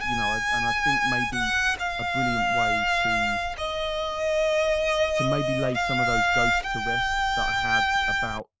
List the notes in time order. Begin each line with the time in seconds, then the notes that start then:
0.00 G#5
1.32 F#5
1.79 F5
3.57 D#5
5.74 F5
6.63 G5